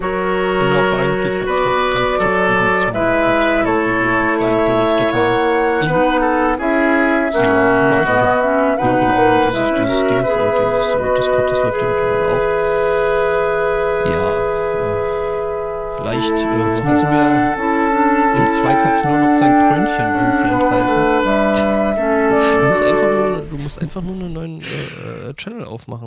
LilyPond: <<
  \new Staff \with { instrumentName = "flute" } { \time 4/4 \tempo 4 = 82 cis''2 d''2 | e''4 cis''4 e''4 fis''4~ | fis''4 e''2 dis''8 e''8 | fis''4 e''2 dis''4 |
e''1~ | e''2. fis''4 | a''4. g''8 fis''8 g''8 fis''4~ | fis''4 e''4. d''4. | }
  \new Staff \with { instrumentName = "oboe" } { \time 4/4 ais'2 b'4 a'4 | b'4 a'4 cis''2 | b'8 a'8 gis'4 fis'2 | b'4. ais'8 b'2~ |
b'1~ | b'2 a'2~ | a'1 | b'2 a'2 | }
  \new Staff \with { instrumentName = "clarinet" } { \time 4/4 fis'1 | e'1 | dis'4 e'4 cis'4 b8 cis'8 | dis'4 e'8 fis'8 gis'4 fis'4 |
gis'1~ | gis'2 e'4 d'4 | e'8 d'8 e'4 d'2~ | d'2 cis'4 fis'4 | }
  \new Staff \with { instrumentName = "bassoon" } { \time 4/4 fis2 b4 fis4 | gis4 a2 ais4 | b4 cis'4 ais4 b4 | b,8 ais8 gis16 cis'8. b2 |
e1~ | e2 a4 d'16 d8. | cis'2 d'4. cis'8 | b8 a8 g4 a4 d4 | }
>>